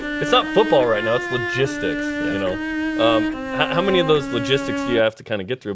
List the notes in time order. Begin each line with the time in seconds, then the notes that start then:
0.00 D4
0.41 D#4
0.83 F4
1.63 D4
2.49 D#4
3.32 C4
4.17 C#4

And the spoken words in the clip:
It's not football right now, it's logistics. Yeah. You know. Um, how, how many of those logistics do you have to kind of get through